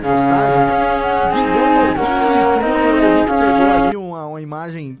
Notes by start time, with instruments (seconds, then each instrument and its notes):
0.00 cello C#3 C#4, saxophone G#4, flute F5
0.69 cello C#4
1.00 flute F#5
1.30 cello C4 D#4, flute G#5
1.95 cello A#3 C#4, saxophone A#4, flute F#5
2.60 cello C4 D#4, flute D#5
2.97 saxophone G#4
3.27 cello C#4, flute F5